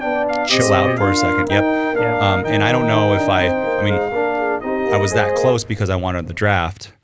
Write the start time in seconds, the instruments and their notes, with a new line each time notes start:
0.00 tuba B3, trombone D4, horn D5, trumpet G5
0.28 trumpet F5
0.48 tuba C4, trombone G4, horn C5, trumpet D#5
0.97 tuba D4, trombone F4, horn A#4, trumpet F5
1.47 trombone D#4, tuba D#4, trumpet G5
1.93 tuba A#3, trombone D4, trumpet F5
2.42 tuba D#3, trombone D#4, trumpet G5
2.90 tuba D#4
3.17 tuba D4
3.37 tuba C4, horn C5
3.64 tuba A#3
3.86 tuba G#3, trumpet F5
4.11 tuba A#3, trombone D4, horn A#4
4.36 horn G#4
4.60 tuba C4, trombone D#4, horn G4, trumpet D#5
4.85 tuba A#3
5.09 tuba G#3, trombone G#4, horn C5
5.34 tuba A#3